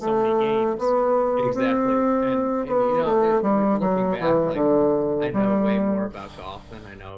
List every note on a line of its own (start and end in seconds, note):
0.00 0.76 A3
0.78 1.54 B3
1.54 2.67 C4
2.67 3.04 B3
3.04 3.41 A3
3.41 3.79 G3
3.80 4.18 F#3
4.19 4.54 E3
4.54 5.30 D3
5.33 6.09 G3